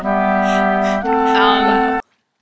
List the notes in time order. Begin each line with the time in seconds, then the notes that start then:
0.00 G3 B3 G4 E5
1.00 A3 C4 A4 F#5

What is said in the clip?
Um, wow.